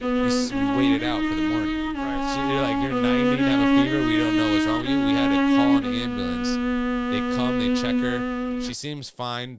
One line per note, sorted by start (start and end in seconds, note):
0.00 0.49 B3
0.51 0.98 C#4
0.98 1.94 D#4
1.94 2.90 C#4
2.90 3.37 B3
3.37 3.85 C#4
3.85 4.82 D#4
4.84 5.81 C#4
5.82 8.72 B3